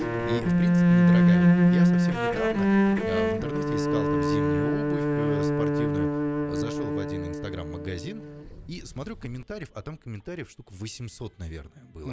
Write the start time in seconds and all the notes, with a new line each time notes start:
0.00 A#2
0.44 F3
2.12 A#3
2.34 A3
2.54 G3
2.98 A3
3.39 D3